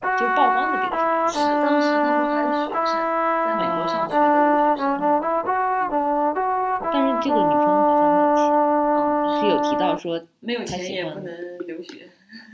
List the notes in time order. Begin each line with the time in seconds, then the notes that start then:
0.03 F#4
0.92 E4
1.34 D4
2.73 E4
4.10 D4
4.77 C#4
5.00 D4
5.21 E4
5.46 F#4
5.90 D4
6.35 F#4
6.83 E4
7.27 D4